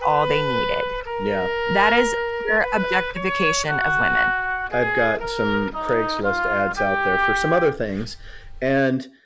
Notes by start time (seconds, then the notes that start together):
0.00 B4
1.05 A#4
2.61 B4
3.14 C#5
3.66 F#4
4.70 G#4
5.19 A#4
5.73 D#4
6.23 F4
6.75 G4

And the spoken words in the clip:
all they needed. Yeah. That is pure objectification of women. I've got some Craigslist ads out there for some other things, and